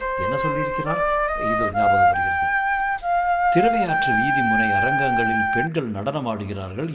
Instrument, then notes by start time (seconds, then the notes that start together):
flute
0.00 C5
0.85 D5
1.28 D#5
1.73 F5
2.13 G5
3.01 F5
3.87 G5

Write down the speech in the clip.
என்ன சொல்லியிருக்கிறார்? இதோ ஞாபகம் வருகிறது. திருவையாற்று வீதி முனை அரங்கங்களில் பெண்கள் நடனமாடுகிறார்கள்.